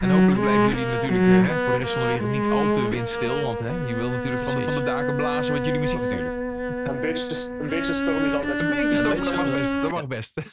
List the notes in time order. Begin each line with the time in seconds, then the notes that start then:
0.01 F#3
0.35 G#3
0.73 A#3
1.09 F#3
1.46 B3
1.81 A#3
2.19 G#3
2.94 A#3
3.67 B3
7.69 C#4
8.43 D4
9.16 C#4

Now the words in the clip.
En hopelijk blijven jullie natuurlijk eh, hè, voor de rest van de wereld niet al te windstil. Want hè, je wil natuurlijk van de, van de daken blazen wat jullie muziek natuurlijk. Een beetje, een beetje storm is altijd Een goed. beetje stormen, beetje dat mag storm. best. Dat mag best.